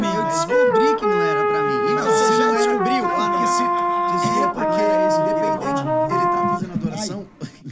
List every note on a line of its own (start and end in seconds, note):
0.00 0.49 E4
0.49 0.71 B4
0.71 0.97 A4
1.01 2.03 G#4
2.04 2.55 A4
2.55 2.79 G#4
2.79 3.02 F#4
3.02 4.55 F4
4.59 5.60 D#4
5.63 5.85 C#4
5.85 6.10 D#4
6.10 6.61 F4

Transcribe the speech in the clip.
mim, Eu mas descobri que não era pra mim. E Não, você já não era- descobriu? Não, ah, não. se- Desculpa, é porque não era isso eu independente, ele tá fazendo adoração,